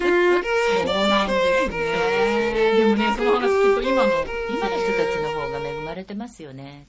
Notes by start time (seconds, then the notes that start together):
0.00 F4
0.43 A#4
0.86 D5
1.26 C5
1.71 A#4
2.53 A4
2.96 A#4
3.18 G#4
3.41 G4
3.82 C5
4.26 A#4